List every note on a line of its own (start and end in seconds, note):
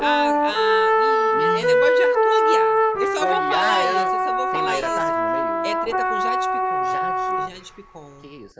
0.00 0.54 D4
0.54 1.61 A4
1.62 2.14 B4
2.14 2.95 A4
2.95 3.20 G4
3.20 4.81 F#4
4.81 5.89 E4
5.91 7.52 F#4